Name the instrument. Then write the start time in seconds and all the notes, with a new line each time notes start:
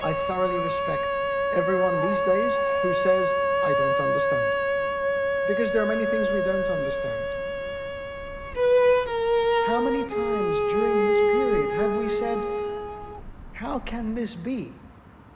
violin
0.00 C#5
8.55 B4
9.05 A#4
10.08 G#4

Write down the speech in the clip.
I thoroughly respect everyone these days who says, I don't understand. Because there are many things we don't understand. How many times during this period have we said, How can this be?